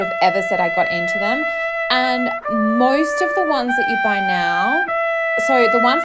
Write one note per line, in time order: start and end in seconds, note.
0.00 2.40 E5
2.44 3.64 D5
3.67 4.87 G5
4.87 6.04 E5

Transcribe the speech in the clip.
have ever said I got into them. And most of the ones that you buy now, so the ones